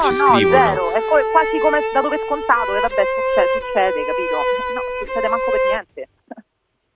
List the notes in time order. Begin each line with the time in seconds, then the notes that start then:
0.01 G4
0.72 A4
2.53 B4
2.89 C5
3.60 B4
5.07 C5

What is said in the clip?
ci no, scrivono. zero, è co- quasi come dato per scontato che vabbè succede, succede, capito? No, succede manco per niente.